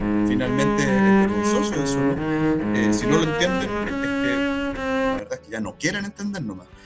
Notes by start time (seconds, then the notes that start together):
0.00 G#2
0.44 G#3
0.87 G3
1.29 G#3
1.75 C#3
2.16 D#3
2.61 G#2
3.02 G#3
3.23 A#3
3.45 C4
3.65 G#3
3.89 C#4
4.76 C4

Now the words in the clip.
finalmente es vergonzoso eso, ¿no? Eh, si no lo entienden, es que la verdad es que ya no quieren entender nomás.